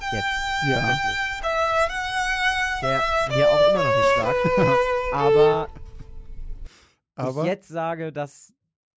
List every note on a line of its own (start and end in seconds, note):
0.00 1.41 G5
1.43 1.89 E5
1.89 2.82 F#5
2.82 3.29 E5
3.30 3.76 D5
3.76 4.23 C#5
4.23 5.17 B4
5.18 5.65 A4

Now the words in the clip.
Jetzt. Ja. Tatsächlich. Der mir auch immer noch nichts sagt. aber, aber ich jetzt sage, dass